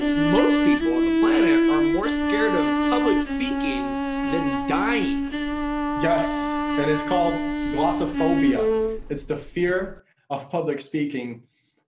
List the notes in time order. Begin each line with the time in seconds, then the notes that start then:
0.00 D4
0.80 E4
2.03 D4
3.26 C#4
5.31 D4
8.14 C#4
8.55 A3